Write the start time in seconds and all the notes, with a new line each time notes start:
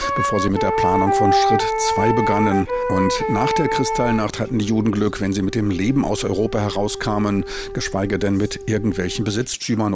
0.00 C#5
0.54 A4
1.06 G4
1.58 A4
2.50 G4
2.67 B4
3.19 A4
4.25 G4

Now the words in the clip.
bevor sie mit der Planung von Schritt 2 begannen. Und nach der Kristallnacht hatten die Juden Glück, wenn sie mit dem Leben aus Europa herauskamen, geschweige denn mit irgendwelchen Besitztümern